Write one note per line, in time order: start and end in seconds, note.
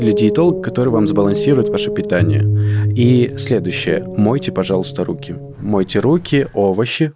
0.00 0.43 G#3
0.44 0.86 F#3
0.86 1.28 D#3
1.28 2.14 G#3
2.17 2.98 G#2
2.98 3.84 C#3
3.85 4.70 F#3
4.70 5.56 C#3